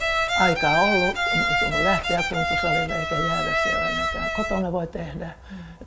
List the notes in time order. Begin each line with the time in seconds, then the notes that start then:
0.00 E5
0.28 F5
0.55 G5
1.15 F5
1.71 E5
2.03 F5
2.17 G5
2.33 F5
2.88 E5